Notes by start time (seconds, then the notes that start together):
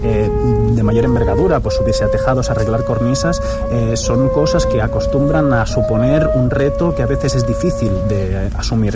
0.00 G#4
0.81 A#4
1.63 C5
2.40 C#5
4.02 C5
4.84 C#5
5.68 D#5
6.47 C#5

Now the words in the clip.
eh, de mayor envergadura, pues subirse a tejados, arreglar cornisas, eh, son cosas que acostumbran a suponer un reto que a veces es difícil de asumir.